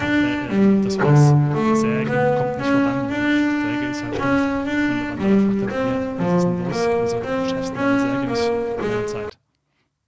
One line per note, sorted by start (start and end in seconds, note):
0.00 0.48 D4
0.48 1.00 G3
1.03 1.54 D3
1.54 2.06 A3
2.07 2.59 B3
2.59 3.09 C#4
3.09 4.12 D4
4.18 4.65 C#4
4.65 5.17 D4
5.18 5.69 G3
5.70 6.19 C4
6.19 6.70 F3
6.71 7.22 A#3
7.23 7.74 C4
7.75 8.27 C#4
8.27 8.78 A#3
8.81 9.30 G#3